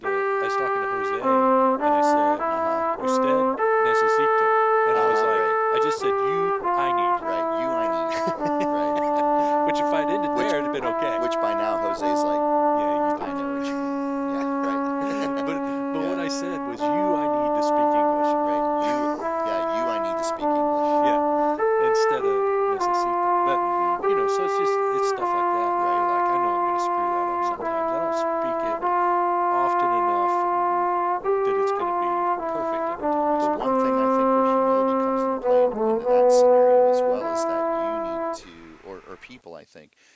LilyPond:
\new Staff \with { instrumentName = "trombone" } { \time 4/4 \tempo 4 = 50 g'4 c'8 d'8 e'8 c'8 a'4~ | a'4 g'8 f'8 e'4 d'4~ | d'4 e'4 d'4 cis'4~ | cis'2 d'2 |
e'4 d'4 a'8 g'8 f'4 | g'4 f'2 e'4 | f'2 g'8 f'8 e'8 d'8 | c'4. b16 a16 b4 e'4 | }